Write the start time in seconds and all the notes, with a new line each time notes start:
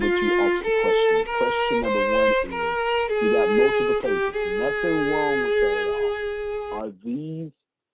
0.00 F4
0.63 A4
1.25 A#4
1.83 C5
2.51 A#4
3.08 G#4
4.04 G4
4.32 G#4